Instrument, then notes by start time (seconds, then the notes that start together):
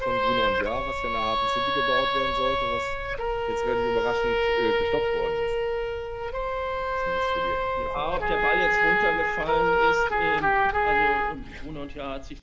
oboe
0.00 C5
0.64 C#5
3.18 A#4
6.32 C5
8.20 G#4
9.47 A#4
10.10 G#4
10.41 G4
10.73 G#4